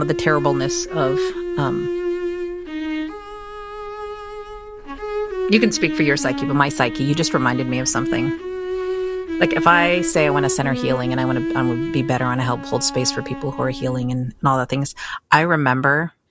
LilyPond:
\new Staff \with { instrumentName = "viola" } { \time 4/4 \tempo 4 = 136 f'2 fis'4 f'4~ | f'2 dis'4 gis'4~ | gis'2. cis'16 gis'8. | fis'8 f'8 dis'4 cis'4 dis'4~ |
dis'2 e'4 fis'4~ | fis'4 e'4 d'8 e'8 fis'4 | b4 e'2~ e'8 dis'8 | cis'1 | }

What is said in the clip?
of the terribleness of um You can speak for your psyche, but my psyche, you just reminded me of something. Like if I say I want to center healing and I want to I to be better on and help hold space for people who are healing and, and all that things, I remember